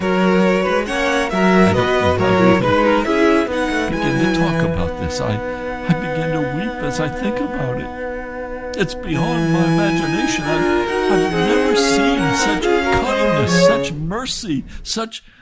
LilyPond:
<<
  \new Staff \with { instrumentName = "violin" } { \time 4/4 \tempo 4 = 138 cis''2 fis''4 e''4 | dis''4 cis''4 b'4 e''4 | fis''4 gis''2 fis''4~ | fis''1~ |
fis''1~ | fis''4 gis''2.~ | gis''4 fis''2 f''4 | fis''4 f''4 dis''4 cis''4 | }
  \new Staff \with { instrumentName = "violin" } { \time 4/4 ais'4. b'8 cis''4 ais'4 | b'4 ais'4 b'8 ais'8 gis'4 | b'1~ | b'1~ |
b'1~ | b'1 | ais'2 gis'2 | ais'4 gis'8 ais'8 c''4 cis''4 | }
  \new Staff \with { instrumentName = "viola" } { \time 4/4 fis'2 cis'4 fis'4~ | fis'4. e'8 dis'4 e'4 | dis'4 e'2 dis'4~ | dis'1~ |
dis'1~ | dis'4 e'2. | f'4 fis'4 dis'4 cis'4~ | cis'8 dis'8 f'8 fis'8 gis'2 | }
  \new Staff \with { instrumentName = "cello" } { \time 4/4 fis4. gis8 ais4 fis4 | b4 fis4 gis4 cis'4 | b8 a8 gis8 fis8 e4 b4~ | b1~ |
b1~ | b4 e2 dis'4 | d'4 dis'4 c'4 cis'4 | ais8 c'16 ais16 cis'4 gis4 f8 cis8 | }
>>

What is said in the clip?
I don't know how to even begin to talk about this. I, I begin to weep as I think about it. It's beyond my imagination. I've, I've never seen such kindness, such mercy, such